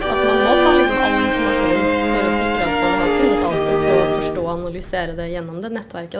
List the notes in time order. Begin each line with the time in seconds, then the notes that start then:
0.00 B3 G4 D5 G5
0.48 F4
0.88 C4 D#4 C5
1.32 A#3
1.73 G#3 F5
2.64 A#3 D4 A#4
3.03 G#4
3.48 D#3 A#3 G4 D#5